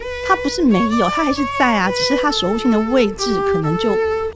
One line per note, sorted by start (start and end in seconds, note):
0.00 0.67 B4
0.71 0.90 C#5
0.90 1.35 D5
1.36 1.82 C#5
1.83 2.27 B4
2.27 3.18 A4
3.18 3.63 G4
3.63 4.31 A4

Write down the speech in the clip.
它不是没有，它还是在啊，只是它守护性的位置可能就